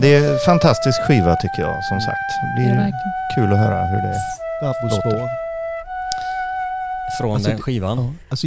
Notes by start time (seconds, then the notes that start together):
0.00 D5
0.70 E5
1.05 F#5
1.44 G5
2.89 F#5
4.37 E5
5.83 F#5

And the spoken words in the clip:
det är en fantastisk skiva tycker jag som Mm. sagt. Det blir verkligen. kul att höra hur det Snabbspår. Från Alltså, den skivan. Ja, alltså